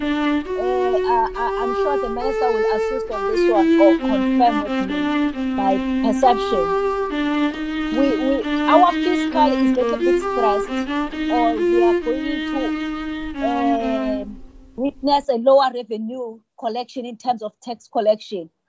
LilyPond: \new Staff \with { instrumentName = "viola" } { \time 4/4 \tempo 4 = 135 d'4 fis'2 g'4~ | g'4 a'2 g'8 f'8 | e'4 c'4 d'8 c'8 d'4 | c'2 g'2 |
d'4 dis'2 d'4 | dis'4 c'4 ais8 f'8 g'4 | c'8 d'8 dis'4 f'4 dis'4~ | dis'2 cis'4 c'4 | }